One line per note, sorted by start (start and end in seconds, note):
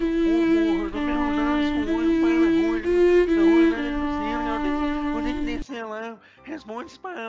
0.00 0.92 E4
0.93 1.87 D4
1.87 2.80 E4
2.84 3.27 F4
3.27 3.74 E4
3.75 5.62 D4